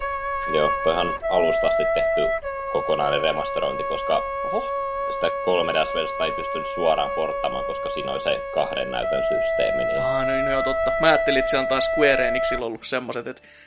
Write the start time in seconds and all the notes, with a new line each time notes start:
0.00 C#5
1.21 E5
2.42 C#5
9.00 E5